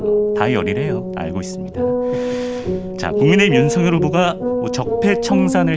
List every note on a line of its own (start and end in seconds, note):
0.00 0.85 G#3
0.85 1.74 F#3
1.76 2.64 B3
2.66 3.09 F#3
3.09 3.50 G#3
3.50 3.94 A#3
3.98 4.40 F#3
4.40 4.84 B3
4.85 5.29 A#3
5.29 5.73 C4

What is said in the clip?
어, 다 열이래요. 알고 있습니다. 자 국민의힘 윤석열 후보가 뭐 적폐청산을